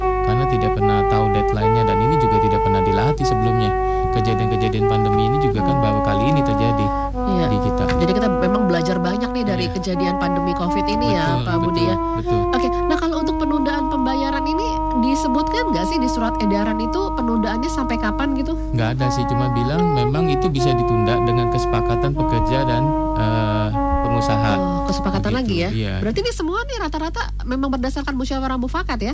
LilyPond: \new Staff \with { instrumentName = "saxophone" } { \time 4/4 \tempo 4 = 76 fis'4 g'4 a'2 | fis'2 g'4 cis'4~ | cis'4 b2.~ | b8 cis'4 d'4 e'4 f'8~ |
f'8 dis'2.~ dis'8~ | dis'1 | cis'4 gis'8 fis'8 f'2 | dis'2 cis'2 | }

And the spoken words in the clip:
Karena tidak pernah tahu deadline-nya dan ini juga tidak pernah dilatih sebelumnya. Kejadian-kejadian pandemi ini juga kan baru kali ini terjadi Iya. di kita. Jadi kita memang belajar banyak nih dari kejadian pandemi Covid ini ya, Betul, Pak Budi betul, ya. Betul. Oke, nah kalau untuk penundaan pembayaran ini disebutkan nggak sih di surat edaran itu penundaannya sampai kapan gitu? nggak ada sih cuma bilang memang itu bisa ditunda dengan kesepakatan pekerja dan eh, pengusaha Oh, kesepakatan Begitu, lagi ya. iya. Berarti ini semua nih rata-rata memang berdasarkan musyawarah mufakat ya?